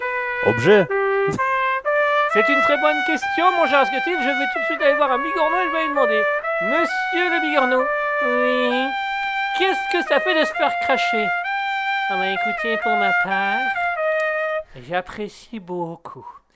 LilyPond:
\new Staff \with { instrumentName = "trumpet" } { \time 4/4 \tempo 4 = 131 b'2 g'4 c''4 | d''4 e''4 fis''4 g''4~ | g''4 fis''4 e''8 d''8 cis''4~ | cis''4 d''4 e''4 fis''4~ |
fis''4 d''2 g''4~ | g''2 dis''4 f''4~ | f''4 g''2 f''8 dis''8 | f''4 g''4 f''8 dis''4. | }